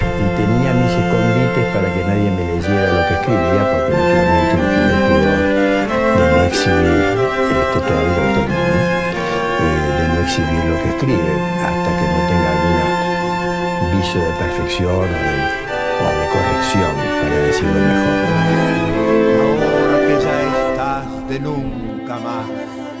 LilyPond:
<<
  \new Staff \with { instrumentName = "violin" } { \time 4/4 \tempo 4 = 92 f''1 | g''4 e''4 a''4 g''4~ | g''8 f''8 e''8 f''8 g''8 f''8 e''4 | f''4 gis''4 g''2~ |
g''4 a''2.~ | a''2. g''4 | a''2. g''4~ | g''4 c''4 d''4 e''4 | }
  \new Staff \with { instrumentName = "violin" } { \time 4/4 c''1 | d''4 c''2. | b'4 c''4 g'2 | gis'8 ais'8 c''4 cis''4 c''4~ |
c''1~ | c''1 | d''4 e''4 d''8 a'8 b'4~ | b'4 a'4 g'2 | }
  \new Staff \with { instrumentName = "cello" } { \time 4/4 a'1 | g'2 f'8 e'8 d'8 c'8 | d'4 c'4 d'4 c'4~ | c'4 f'2. |
e'4 f'2.~ | f'2. g'4~ | g'2 fis'4 d'4 | e'2 d'4 c'4 | }
  \new Staff \with { instrumentName = "double bass" } { \time 4/4 f1 | b4 c'4 f4 g4~ | g4 a4 b4 c'4 | gis8 g8 f4 ais4 c'4~ |
c'4 f2.~ | f2 f'4 e'4 | b4 c'4 d'4 g4 | e4 a4 b4 c'4 | }
>>